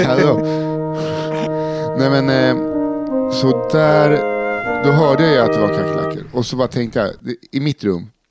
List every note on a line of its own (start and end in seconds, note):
0.00 2.31 D#3
0.00 4.64 D#4
0.00 3.08 A#4
0.00 3.85 G5
2.31 2.69 D#4
2.70 3.08 D4
3.08 3.46 C4
3.08 4.62 C5
3.46 3.84 A#3
3.85 4.62 G#3
3.85 5.00 F5
4.64 5.39 A#3
4.64 5.38 D4
4.64 6.20 A#4
5.02 6.17 D#5
5.38 6.16 D#3
5.38 6.15 G4